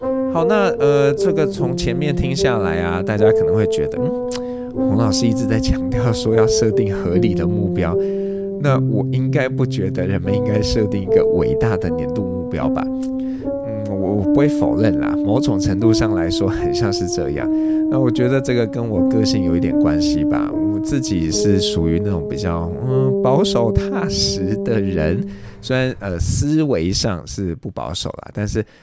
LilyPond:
\new Staff \with { instrumentName = "tuba" } { \time 4/4 \tempo 4 = 76 c'8 ais8 a8 g8 f4 g4 | a4 b4 c'4. b8 | a8 g8 f4 g4 c4~ | c4 b4 a4 b4 |
c'4 cis'4 d'2 | e'4 f'4 dis'4 cis'4 | c'4 d'4 dis'4 gis4~ | gis4 g2. | }